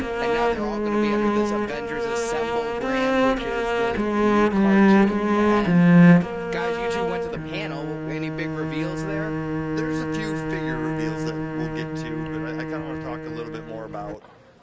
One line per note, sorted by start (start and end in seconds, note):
0.00 0.56 A#3
0.56 1.68 G#3
1.68 2.81 A#3
2.81 3.37 C4
3.37 3.94 A#3
3.96 4.51 G#3
4.51 5.07 G3
5.07 5.64 G#3
5.66 6.21 F3
6.21 7.34 A#3
7.35 14.15 D#3